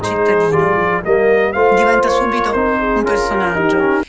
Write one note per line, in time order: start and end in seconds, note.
0.00 0.50 G#3
0.00 0.51 D#4
0.00 1.02 G#4
0.00 0.52 C5
0.52 0.76 G3
0.52 1.03 F4
0.52 1.02 D5
0.76 1.01 F3
1.04 1.55 G3
1.04 1.55 A#3
1.04 1.52 A#4
1.04 1.52 D#5
1.52 2.02 A3
1.52 2.55 F4
1.52 2.28 C5
1.52 2.02 F5
2.02 2.53 A#3
2.02 2.52 C#5
2.29 2.79 A#4
2.52 3.03 C4
2.52 3.04 D#4
2.52 3.02 C5
2.79 3.29 G#4
3.03 3.54 C#4
3.03 3.54 F4
3.03 4.03 A#4
3.30 3.41 G4
3.41 3.54 F4
3.54 3.77 D#4
3.54 4.03 D#4
3.54 4.03 G4
3.77 4.03 C#4